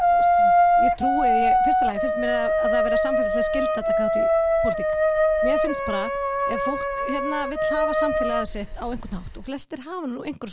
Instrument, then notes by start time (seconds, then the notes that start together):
flute
0.00 F5
0.98 F#5
1.93 D#5
3.79 E5
4.73 D#5
5.66 C#5
7.53 D#5